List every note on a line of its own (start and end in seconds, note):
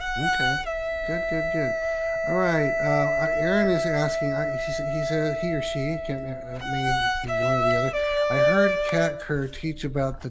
0.00 0.66 F#5
0.66 6.59 E5
6.60 7.26 F#5
7.28 7.92 E5
7.92 9.24 D5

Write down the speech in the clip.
Okay. Good, good, good. All right. Uh, Aaron is asking. I, he, sa- he says he or she can uh, that may be one or the other. I heard Kat Kerr teach about the